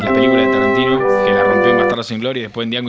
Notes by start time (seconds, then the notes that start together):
0.00 C4 G4 E5
0.07 C4
0.99 G3 B3 D5
1.49 F4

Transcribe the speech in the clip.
La película de Tarantino, que la rompió en Bastardo sin Gloria y después en Django